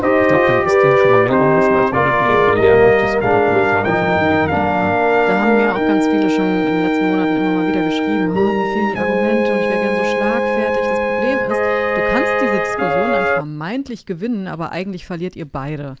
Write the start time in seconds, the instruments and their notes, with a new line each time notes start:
0.00 tuba D#4, trombone G4, horn C5, trumpet D#5
0.33 tuba F4
0.64 tuba G4, horn B4, trumpet D5
1.28 tuba C4, trombone D#4, horn G4, trumpet C5
1.92 tuba A#3, trombone F4, horn A#4, trumpet D5
2.27 tuba G#3
2.55 tuba G3, trombone A#3, trumpet D#5
3.21 tuba G#3, trombone D4, trumpet F5
3.51 tuba G3
3.84 tuba F3, trombone D#4, trumpet G5
4.17 tuba D#3
4.47 tuba A#3, trombone D4, trumpet F5
5.74 trombone D#4, tuba D#4, trumpet G5
8.34 tuba G3, trumpet A#5
8.95 tuba G#3, horn C5, trumpet G#5
11.49 trombone G#4, trumpet D#5
12.78 tuba C#4, horn C#5, trumpet F5